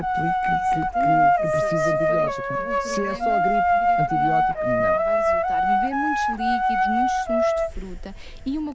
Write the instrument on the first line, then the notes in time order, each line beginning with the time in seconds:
flute
0.00 F#5
0.92 F5
1.37 D#5
2.26 C#5
3.18 F5
4.07 F#5
4.54 D#5
4.97 E5
5.43 F#5
5.90 G#5
6.37 F#5
7.26 E5